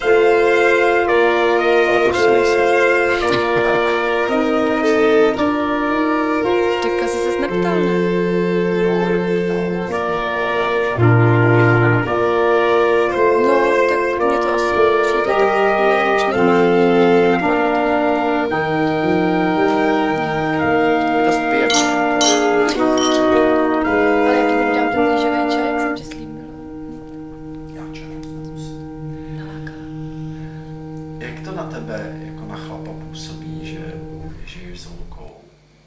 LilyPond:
<<
  \new Staff \with { instrumentName = "trumpet" } { \time 4/4 \tempo 4 = 56 f''4 d''8 dis''8 f''4 d''4 | dis''4 d''4 c''2~ | c''4~ c''16 d''4 ais'4 d''8.~ | d''16 c''4 d''4 dis''4 f''8.~ |
f''4~ f''16 g''2 f''8.~ | f''4~ f''16 dis''4 f''4.~ f''16~ | f''16 g''2.~ g''8.~ | g''1 | }
  \new Staff \with { instrumentName = "violin" } { \time 4/4 c''4 ais'4 c''4 ais'4~ | ais'8 a'8 ais'2 a'4~ | a'4~ a'16 ais'4 f'4 ais'8.~ | ais'16 c''4 ais'2 a'8.~ |
a'16 ais'2.~ ais'8.~ | ais'8. gis'8 fis'4 b'4 ais'8.~ | ais'1~ | ais'1 | }
  \new Staff \with { instrumentName = "saxophone" } { \time 4/4 f'1 | dis'4 f'2.~ | f'2~ f'16 d'4 f'8.~ | f'2~ f'16 g'4 c'8.~ |
c'16 d'4 dis'2~ dis'8.~ | dis'16 d'4 dis'2 d'8.~ | d'16 dis'2.~ dis'8.~ | dis'1 | }
  \new Staff \with { instrumentName = "tuba" } { \time 4/4 a4 ais4 a4 ais4 | c'4 d'8 dis'8 f'4 f4~ | f4~ f16 ais4 ais,4 ais8.~ | ais16 a4 ais8 a8 g4 f8.~ |
f16 ais4 dis8 f8 g8 dis8 ais8.~ | ais4~ ais16 b8 ais8 gis4 ais8.~ | ais16 dis2.~ dis8.~ | dis1 | }
>>